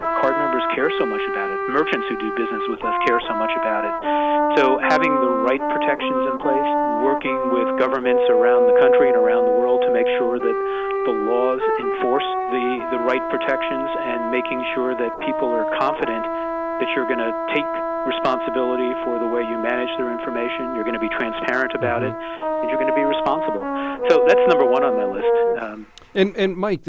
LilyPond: \new Staff \with { instrumentName = "trombone" } { \time 4/4 \tempo 4 = 75 e'4 g'2~ g'8 f'8 | e'4 d'4 c'4 d'8 c'8 | d'4 c'4 b2~ | b4 g'4. a'16 g'16 fis'4 |
e'2. dis'4 | e'1~ | e'1 | dis'4. cis'8 b4. ais8 | }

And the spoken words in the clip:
card members care so much about it. Merchants who do business with us care so much about it. So having the right protections in place, working with governments around the country and around the world to make sure that the laws enforce the the right protections, and making sure that people are confident that you're going to take responsibility for the way you manage their information. You're going to be transparent about it, and you're going to be responsible. So that's number one on my list. Um, And and Mike,